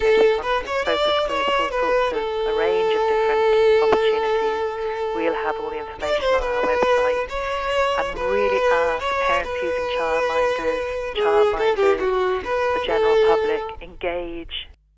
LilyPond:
\new Staff \with { instrumentName = "violin" } { \time 4/4 \tempo 4 = 140 a'4 b'8 cis''8 d''4 cis''4 | b'4 a'2.~ | a'1~ | a'2 d''8 c''8 b'4~ |
b'4 cis''2 b'4~ | b'4 cis''4 b'2~ | b'2 gis'4 a'8 g'8 | fis'4 b'4 a'2 | }